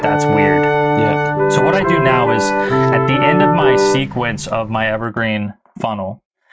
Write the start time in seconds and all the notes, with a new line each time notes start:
0.00 D3 D4 A4 F#5
1.35 G3 G4 B4
1.80 E3 E4 C5
2.03 F#3
2.23 G3 D4 B4
2.68 C3 E4 A4
3.11 D3 D4 F#4
3.56 G3 G4 B4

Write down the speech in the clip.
that's weird yeah. So what I do now is at the end of my sequence of my evergreen funnel,